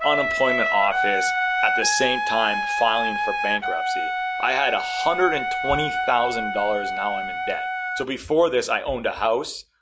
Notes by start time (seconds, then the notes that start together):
0.00 E5
0.90 F#5
1.80 G#5
3.61 F#5